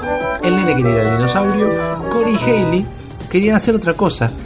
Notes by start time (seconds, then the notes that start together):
0.00 B3 D4 B4 G5
0.19 C#4 E4
0.39 D4 F#4 A4 F#5
0.62 B4
0.80 A#3 G4 C#5 E5
1.03 F#4
1.19 B3 B4 D5
1.42 C#5
1.58 E3 G4 D5
1.79 E4
2.01 F#3 C#4 A#4 C#5
2.20 D4
2.33 E4
2.39 B2 D#4 F#4 B4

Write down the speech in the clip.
el nene quería ir al dinosaurio, Cory y Haley querían hacer otra cosa,